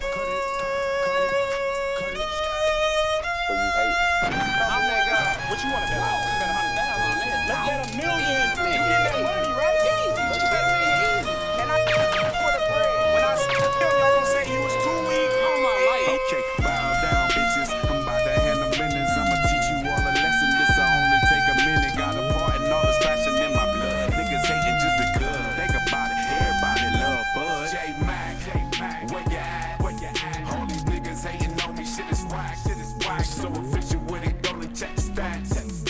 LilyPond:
\new Staff \with { instrumentName = "violin" } { \time 4/4 \tempo 4 = 56 cis''2 dis''4 f''4 | g''4 gis''2~ gis''8 g''8 | f''8 dis''4 f''4 dis''4 f''16 dis''16~ | dis''8 cis''4 c''2 f''8~ |
f''8 dis''4 f''4 g''4.~ | g''8 dis''2 f''4 g''8~ | g''2~ g''8 gis''4.~ | gis''1 | }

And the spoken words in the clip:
But Cut it, cut it, cut it. So you hating? I'm that guy. What you want to bet on? Bet a hundred thousand on that. Let's bet a million. You getting that money, right? Easy. Let's bet a million easy. And I for the bread. When I him, y'all gonna say he was too weak on my eh, eh. life. Okay, bow down, bitches. I'm about to handle business. I'ma teach you all a lesson. This'll only take a minute. Got a part and all this passion in my blood. Niggas hating just because. Think about it. Everybody love Bud. J Mac, J Mac, where you at? Where you at? All these niggas hating on me. Shit is whack. Shit is whack. So official with it. Go and check stats.